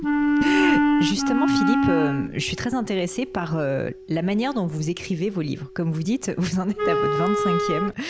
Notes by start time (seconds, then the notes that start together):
0.00 D4
1.15 C#4
2.27 F#4
6.76 G#4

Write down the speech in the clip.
Justement, Philippe, euh, je suis très intéressée par euh, la manière dont vous écrivez vos livres. Comme vous dites, vous en êtes à votre 25e,